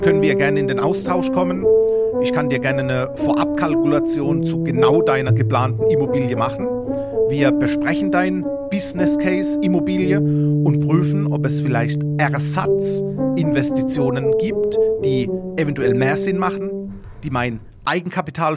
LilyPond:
\new Staff \with { instrumentName = "tuba" } { \time 4/4 \tempo 4 = 114 g2 c'4 a4 | b4 cis'4 d'4 e'4 | e4 a4 a,4 a8 b8 | cis'8 b8 cis'8 a8 d'2 |
cis'4 d'2 d4~ | d1 | g4 c'8 d'8 c'8 b8 a8 gis8 | a8 g8 fis4 g2 | }